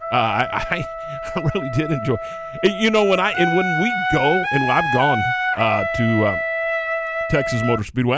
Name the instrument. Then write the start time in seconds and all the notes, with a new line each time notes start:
trumpet
0.00 E5
3.33 F#5
4.43 G#5
4.99 F#5
5.58 E5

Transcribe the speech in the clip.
Uh, I I really did enjoy. it. You know when I and when we go and I've gone uh, to um, Texas Motor Speedway.